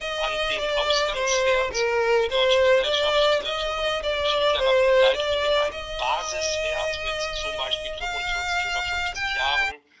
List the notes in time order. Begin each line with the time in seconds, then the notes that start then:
0.01 D#5
0.58 D5
1.14 C5
1.71 A#4
2.29 C5
2.83 D5
3.45 D#5
4.03 D5
4.58 C5
5.14 D5
5.71 D#5
7.99 F5
9.15 G5